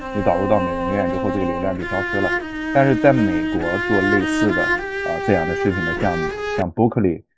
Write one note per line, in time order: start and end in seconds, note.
0.00 1.80 C4
1.82 2.40 F4
2.40 3.60 D#4
3.62 4.20 F4
4.20 4.49 D#4
4.49 4.78 F4
4.78 5.68 G4
5.69 5.99 F4
6.03 6.30 G4
6.30 6.60 G#4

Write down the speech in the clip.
你导入到美容院之后，这个流量就消失了。但是在美国做类似的 啊这样的事情的项目，像 Bookly